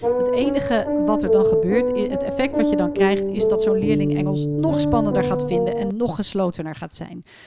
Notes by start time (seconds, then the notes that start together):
0.02 B3
0.43 C#4
0.85 D4
1.25 A3
1.70 B3
2.09 C#4
2.52 D4
2.95 G3
3.39 A3
3.81 D3
4.67 D4
5.10 B3
5.50 A#3